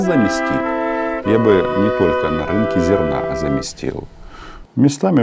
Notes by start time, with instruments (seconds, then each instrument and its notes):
0.00 bassoon C4, clarinet E4, oboe G4, flute E5
0.63 oboe A4
1.23 bassoon B3, clarinet F#4, oboe B4, flute D#5
2.44 bassoon E3, clarinet G4, flute E5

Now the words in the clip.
заместит, я бы не только на рынке зерна заместил. Местами